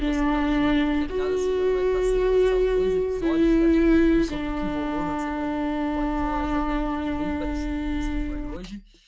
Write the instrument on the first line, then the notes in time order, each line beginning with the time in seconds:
viola
0.00 D4
1.09 F#4
3.21 E4
4.29 D4